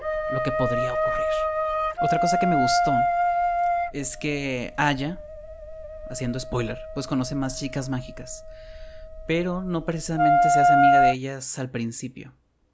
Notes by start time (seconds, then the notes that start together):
0.00 D#5
1.96 F5
3.89 D#5
10.15 F5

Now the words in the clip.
lo que podría ocurrir. Otra cosa que me gustó es que Aya, haciendo spoiler, pues conoce más chicas mágicas. Pero no precisamente se hace amiga de ellas al principio,